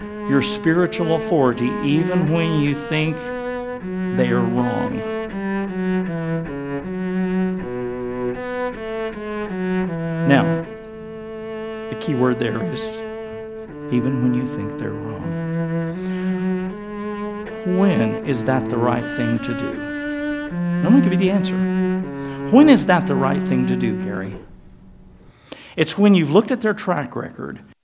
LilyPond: \new Staff \with { instrumentName = "cello" } { \time 4/4 \tempo 4 = 79 gis4 a4 gis8 fis8 gis8 ais8 | b4 fis4 b8 a8 g8 fis8 | e8 cis8 fis4 b,4 b8 a8 | gis8 fis8 e4 a2~ |
a2 d2 | e4 fis4 gis4 a4 | a,4 d'8 cis'8 d'4 f4 | fis4 cis4 fis2 | }